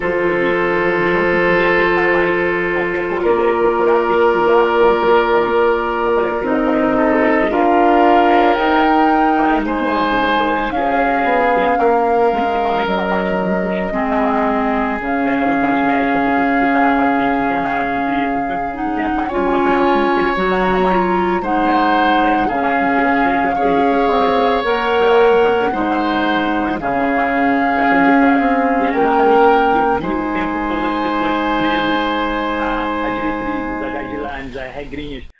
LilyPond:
<<
  \new Staff \with { instrumentName = "flute" } { \time 4/4 \tempo 4 = 56 c''2. d''4~ | d''2 dis''4 f''4 | g''4 gis''4 f''2 | dis''2 f''2~ |
f''4. fis''8 gis''4 ais''4 | fis''4 f''2 fis''4~ | fis''4 f''2 g''4 | gis''1 | }
  \new Staff \with { instrumentName = "oboe" } { \time 4/4 a'2. ais'4~ | ais'2~ ais'8 a'8 ais'4~ | ais'4 c''4 gis'4 ais'4~ | ais'4 gis'2.~ |
gis'2 cis''2 | c''4 gis'4 cis''2 | c''4 gis'2 ais'4 | c''1 | }
  \new Staff \with { instrumentName = "clarinet" } { \time 4/4 f'1~ | f'2 dis'4 f'4 | dis'2 cis'2~ | cis'4 c'4 cis'2~ |
cis'4. dis'8 f'4 fis'8 f'8 | dis'4 cis'4 gis'4 ais'4 | dis'4 cis'2. | dis'1 | }
  \new Staff \with { instrumentName = "bassoon" } { \time 4/4 f2. ais4~ | ais2 c'4 d'4 | dis'4 gis4 cis'8 b8 ais8 gis8 | fis4 gis4 cis2~ |
cis2 cis'4 fis4 | gis4 cis4 cis'8 c'8 ais4 | gis4 cis4 cis'8 c'8 ais4 | gis1 | }
>>